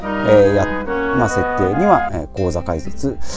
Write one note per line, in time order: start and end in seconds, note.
0.00 0.43 G3
0.00 0.85 D#4
0.00 0.42 A#4
0.00 0.42 D#5
0.42 0.85 G#3
0.42 0.84 G#4
0.42 0.86 B4
0.85 1.27 A#3
0.85 1.27 C#4
0.85 1.70 F#4
0.85 1.26 C#5
1.26 1.69 B3
1.26 2.09 B3
1.26 1.68 D#5
1.71 2.09 G#3
1.71 2.09 G#4
1.71 2.09 F5